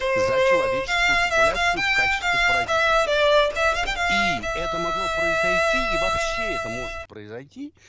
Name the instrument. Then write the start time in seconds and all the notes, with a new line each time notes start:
violin
0.00 C5
0.87 F5
1.30 E5
1.54 F5
1.76 G5
2.21 F5
2.67 E5
3.06 D5
3.55 E5
3.74 F5
3.86 G5
3.95 F5
4.42 E5